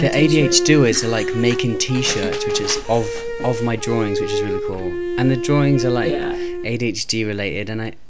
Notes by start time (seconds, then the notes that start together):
0.00 F4
0.93 F#4
1.88 G#4
2.84 A#4
3.78 G#4
4.79 F4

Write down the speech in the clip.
the t-shirt. Are like making T-shirts, which is of of my drawings, which is really cool. And the drawings are like Yeah. ADHD related, and I